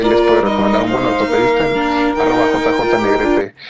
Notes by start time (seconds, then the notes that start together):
0.00 A#3 F4 A#4 D5
0.41 G3 D#4 D#5
0.86 G#3 C5 F5
1.26 A#3 A#4
1.74 D4
2.14 D#3 D#4 G5
2.81 F4
2.98 D#4 G4
3.22 D4 F4